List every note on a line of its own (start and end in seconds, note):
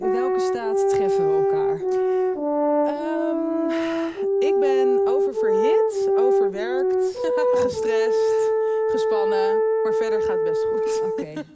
0.01 0.60 F#4
0.60 1.79 G4
1.79 2.36 F#4
2.36 2.95 D4
2.95 4.14 E4
4.15 5.33 G4
5.33 5.92 A4
5.92 6.51 G4
6.54 7.13 F#4
7.14 7.73 B4
7.73 11.30 A4